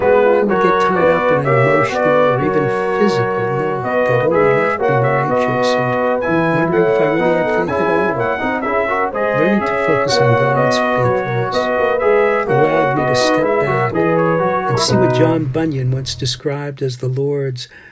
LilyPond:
<<
  \new Staff \with { instrumentName = "trumpet" } { \time 4/4 \tempo 4 = 125 b'4 cis''4 d''4 e''4 | d''4 cis''2. | dis''4 e''4 fis''8 e''8 dis''4~ | dis''4 gis''4 fis''2 |
gis''4 fis''4 e''4 dis''4 | e''4 fis''4 dis''4 cis''4 | dis''4 e''4 fis''4 dis''4 | e''4 dis''8 cis''4. b'4 | }
  \new Staff \with { instrumentName = "horn" } { \time 4/4 fis'8 f'8 ais'4 b'4 cis''4 | b'4 ais'2. | b'2 cis''4 b'4~ | b'2 cis''4 b'8 a'8 |
gis'4 cis''8 dis''8 gis'8 ais'8 c''4 | cis''2~ cis''8 b'4 ais'8 | b'2 cis''4 b'4~ | b'8 ais'8 b'4. ais'8 fis'4 | }
  \new Staff \with { instrumentName = "trombone" } { \time 4/4 b4 fis'2 g'4 | fis'1~ | fis'4 gis'4 fis'2~ | fis'4 e'2 dis'4 |
e'4. dis'8 e'8 fis'8 gis'4~ | gis'4 fis'2.~ | fis'4 gis'4 fis'2 | e'8 fis'8 gis'4 fis'8. e'16 dis'4 | }
  \new Staff \with { instrumentName = "tuba" } { \time 4/4 gis4 fis4 b4 ais4 | b4 fis2. | b8 ais8 gis4 ais4 b4~ | b4 e4 a4 b4 |
cis'4 ais8 c'8 cis'4 gis4 | cis'4 ais4 b4 fis4 | b8 ais8 gis4 ais4 b8 dis'8 | gis8 fis8 e4 fis4 b,4 | }
>>